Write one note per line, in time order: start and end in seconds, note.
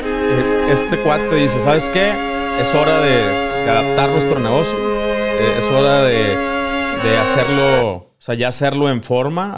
0.00 0.87 C4
0.00 0.87 D#4
0.00 0.89 G#4
0.00 1.74 G#5
0.87 1.74 G#3
0.87 6.96 G#4
0.87 1.78 C5
1.74 3.50 C#4
1.74 4.36 C#5
1.74 4.35 F5
3.50 4.37 C#3
4.35 6.10 G#3
4.35 6.10 C5
4.35 6.09 D#5
6.10 6.97 C#4
6.10 7.83 C#5
6.10 6.98 F5
6.96 7.41 C4
6.96 7.83 A#4
6.96 7.83 F#5
7.42 7.83 A#3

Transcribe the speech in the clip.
eh, este cuate dice, ¿sabes qué? Es hora de, adaptar nuestro negocio. Eh, es hora de, hacerlo, o sea, ya hacerlo en forma.